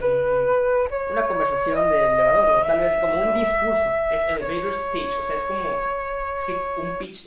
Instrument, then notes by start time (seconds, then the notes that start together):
flute
0.00 B4
0.90 C#5
1.74 D#5
2.63 E5
4.40 C#5